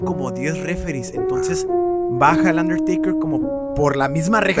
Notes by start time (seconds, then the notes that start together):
0.00 F#3
1.16 F#4
1.68 F4
2.26 D#4
3.41 C#4